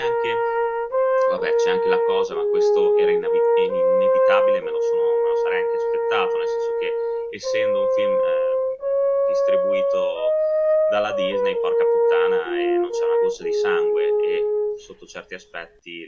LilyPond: \new Staff \with { instrumentName = "horn" } { \time 4/4 \tempo 4 = 130 ais'2 c''4 ais'4~ | ais'4 gis'2 ais'4 | c''2 ais'2~ | ais'1 |
c''2. cis''4~ | cis''2 dis''2 | cis''8 b'8 ais'2 f'4 | ais'4 gis'2. | }